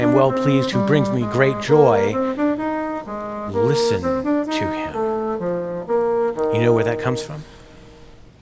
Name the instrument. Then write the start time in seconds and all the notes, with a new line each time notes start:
bassoon
0.00 D4
0.28 C4
0.71 G3
1.19 G#3
1.67 A#3
2.11 C4
2.36 D4
2.57 D#4
3.06 G#3
3.52 A#3
4.02 C4
4.23 D4
4.46 D#4
4.92 A3
5.39 F3
5.87 A#3
6.34 D#3